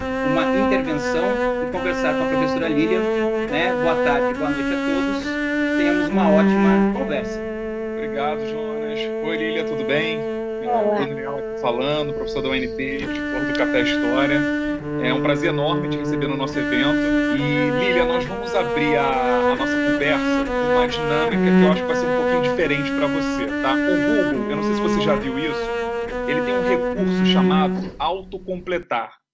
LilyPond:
\new Staff \with { instrumentName = "cello" } { \time 4/4 \tempo 4 = 69 c'4 b4 c'4 a4 | b4 cis'4 d'4 g4 | a1~ | a2. d'4~ |
d'4 d2 d'4 | b4 ais4 b8 d'8 cis'8 b8 | ais8 fis8 b4 cis'4 d'4 | gis4 ais4 b4 fis4 | }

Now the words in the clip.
uma intervenção e conversar com a professora Lilian. Né? Boa tarde, boa noite a todos. Tenhamos uma ótima conversa. Obrigado, Jonas. Oi, Lília, tudo bem? É, Olá. Bruno Leal aqui falando, professor da UNP, editor do Café História. É um prazer enorme te receber no nosso evento. E, Lília, nós vamos abrir a, a, nossa conversa com uma dinâmica que eu acho que vai ser um pouquinho diferente para você, tá? O Google, eu não sei se você já viu isso, ele tem um recurso chamado autocompletar.